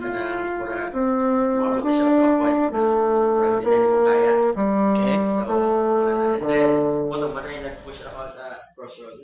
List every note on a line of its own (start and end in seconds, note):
0.00 0.91 F4
0.92 1.82 C4
1.82 2.71 D4
2.71 3.62 A3
3.63 4.54 A#3
4.55 5.46 G3
5.46 6.37 A3
6.40 7.31 D3